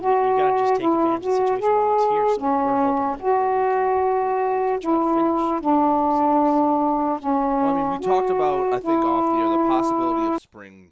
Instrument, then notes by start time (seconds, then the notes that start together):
saxophone
0.00 F#4
0.78 E4
1.20 F#4
1.59 G#4
2.36 C#4
3.19 F#4
4.80 E4
5.60 D4
7.19 C#4
7.99 F#4
8.80 E4